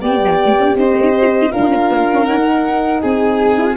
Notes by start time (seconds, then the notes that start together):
0.00 B3 G4 D5 G5
0.74 C4 C5 D#5
1.49 D4 F4 A#4 F5
2.25 D#4 F#5
3.00 C4 G#4 G#5